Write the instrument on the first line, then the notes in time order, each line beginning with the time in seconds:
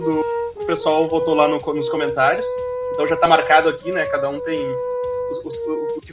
horn
0.00 A#4
0.56 G#4
0.80 A#4
1.07 B4
1.64 A#4
2.18 B4
3.82 C#5
4.34 B4
5.46 A#4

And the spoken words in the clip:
do. O pessoal votou lá no, nos comentários. Então já tá marcado aqui, né? Cada um tem. Os, os, o, que